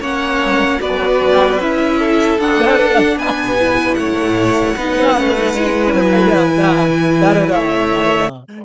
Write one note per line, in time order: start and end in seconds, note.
0.00 0.79 A#3
0.00 0.80 C#4
0.00 0.79 C#5
0.00 0.81 F#5
0.80 1.59 B3
0.80 1.59 F#4
0.80 1.98 B4
0.80 1.60 D5
1.59 2.37 C#4
1.59 2.39 E4
1.59 2.39 E5
1.98 3.17 A4
2.38 3.16 D4
2.38 3.58 D4
2.38 3.18 F#5
3.16 3.95 B3
3.16 3.96 B4
3.16 3.94 G#5
3.59 4.76 E4
3.94 4.75 A3
3.94 4.76 C#5
3.94 5.91 F#5
4.76 5.16 B3
4.76 5.14 D#4
4.76 7.50 B4
5.14 5.54 A3
5.14 5.34 C#4
5.36 5.54 D#4
5.54 5.93 G#3
5.54 8.30 E4
5.93 6.33 F#3
5.93 7.51 G#5
6.35 7.54 E3
7.50 8.30 A3
7.50 8.29 C#5
7.50 8.30 E5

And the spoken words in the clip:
No, Not, no, not at all. No, stop. Not at all. We had this argument. When we say this argument, Nah, we but the just said, bigg's but- killing right now. Nah, not at all. Not at all.